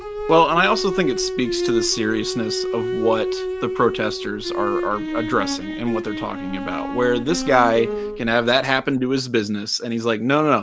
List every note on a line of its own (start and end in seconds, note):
0.00 0.47 G#4
0.50 1.43 F#4
1.43 1.89 F4
1.89 4.43 F#4
4.43 4.90 F4
4.92 5.36 D#4
5.36 5.59 C#4
5.59 5.83 D#4
5.85 6.04 F4
6.04 6.27 D#4
6.32 7.25 C#4
7.26 7.72 C4
7.72 8.19 G#3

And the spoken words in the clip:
well, and I also think it speaks to the seriousness of what the protesters are are addressing and what they're talking about. Where this guy can have that happen to his business, and he's like, "No, no,